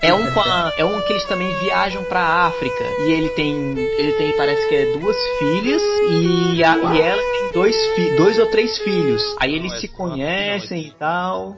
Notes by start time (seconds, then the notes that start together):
0.00 E5
0.65 D5
1.26 C#5
1.88 B4
3.74 A4
5.01 B4
5.65 G#4
6.24 F#4
6.56 E4
6.89 B4
7.52 A4
8.77 G#4